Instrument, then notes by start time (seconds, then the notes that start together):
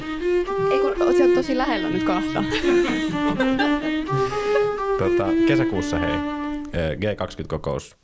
viola
0.00 D#4
0.20 F4
0.46 G4
0.96 F4
1.42 D#4
2.62 F4
2.86 D#4
3.12 D4
3.36 C4
3.58 D4
3.80 D#4
4.06 G4
4.30 G#4
4.78 G4
5.03 F4
5.24 E4
5.74 D4